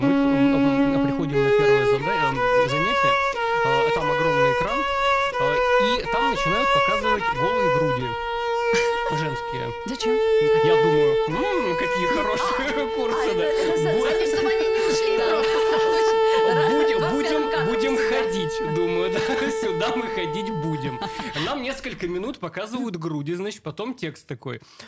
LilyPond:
\new Staff \with { instrumentName = "violin" } { \time 4/4 \tempo 4 = 90 cis'2 gis'4 ais'8 b'8 | cis''4 ais'4 b'4 cis''4 | b'4 ais'8 cis''4 b'16 ais'16 b'4 | ais'2. a'4~ |
a'4 b'2 a'4~ | a'1~ | a'1~ | a'1 | }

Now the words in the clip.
Мы э, э, приходим на первое зада- э, занятие, э, там огромный экран, э, и там начинают показывать голые груди женские. Зачем? Я думаю, «М, какие хорошие курсы. а, да. это- это Бу- Они, чтобы они не ушли Да, просто. точно. Будь- 25 будем будем ходить, думаю, да, сюда мы ходить будем. Нам несколько минут показывают груди, значит, потом текст такой.